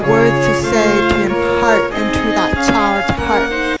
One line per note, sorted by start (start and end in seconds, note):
0.00 0.62 C#3
0.00 1.92 F4
0.00 0.63 G#4
0.00 0.62 C#5
0.62 1.26 A3
0.62 1.26 C5
0.62 1.25 F5
1.27 1.90 A#3
1.27 1.89 A#4
1.27 1.91 C#5
1.89 2.54 C4
1.89 2.54 D#4
1.89 3.16 G#4
1.89 2.54 D#5
2.54 3.48 C#4
2.54 3.17 C#4
2.54 3.17 F5
3.17 3.77 A#3
3.17 3.49 A#4
3.17 3.77 F#5
3.50 3.77 D#4
3.50 3.77 C5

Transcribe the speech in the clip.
words to say to impart into that child's heart?